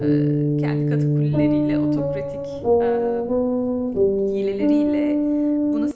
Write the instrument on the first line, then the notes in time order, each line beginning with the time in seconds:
tuba
0.00 D3
1.33 D4
1.96 C#4
2.63 A#3
3.28 B3
3.94 G3
4.59 D4